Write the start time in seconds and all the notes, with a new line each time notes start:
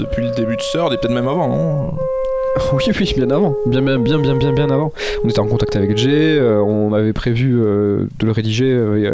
0.00 C#5
1.95 C5
2.98 G#4
3.93 A#4
4.96 G#4